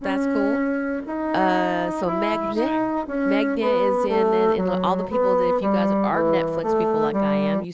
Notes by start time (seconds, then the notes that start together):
0.00 C#4
1.06 D#4
2.06 E4
2.55 D#4
3.07 C#4
3.60 B3
4.08 A3
4.57 F#3
5.10 B3
5.60 G3
6.11 E3
6.62 A3
7.11 G3